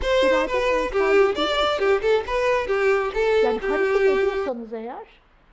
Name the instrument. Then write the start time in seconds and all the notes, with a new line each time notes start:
violin
0.02 C5
0.47 B4
0.92 G4
1.35 D5
1.78 G4
2.01 A4
2.27 B4
2.67 G4
3.14 A4
3.61 G4